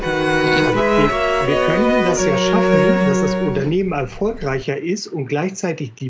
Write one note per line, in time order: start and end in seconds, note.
0.00 0.73 D#3
0.00 0.72 F#4
0.00 1.08 B4
0.00 0.74 F#5
0.73 1.09 G#3
0.73 1.08 G#4
0.73 1.48 E5
1.08 1.45 A#3
1.08 3.61 F#4
1.08 1.80 C#5
1.45 2.17 B3
1.45 2.17 D#5
1.83 2.14 B4
2.14 3.62 F#3
2.14 3.59 A#4
2.14 3.62 C#5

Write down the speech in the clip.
Mhm. Also wir, wir können das ja schaffen, dass das Unternehmen erfolgreicher ist und gleichzeitig die